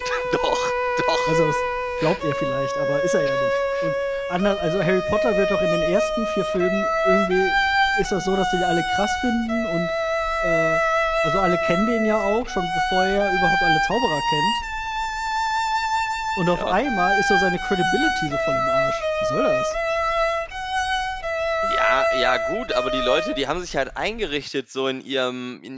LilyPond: \new Staff \with { instrumentName = "violin" } { \time 4/4 \tempo 4 = 82 b'2. cis''4~ | cis''2 dis''2~ | dis''4 e''4 g''4 fis''4~ | fis''4 e''2.~ |
e''4 fis''4 g''4 ais''4 | a''2. g''4 | fis''4 e''4 dis''4 e''4 | fis''4 e''2 dis''4 | }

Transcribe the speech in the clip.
doch, doch. Also das glaubt er vielleicht, aber ist er ja nicht. Und anders, also Harry Potter wird doch in den ersten vier Filmen irgendwie ist das so, dass die alle krass finden und äh, also alle kennen den ja auch schon bevor er überhaupt alle Zauberer kennt. Und auf ja. einmal ist so seine Credibility so voll im Arsch. Was soll das? Ja, ja, gut, aber die Leute, die haben sich halt eingerichtet, so in ihrem, in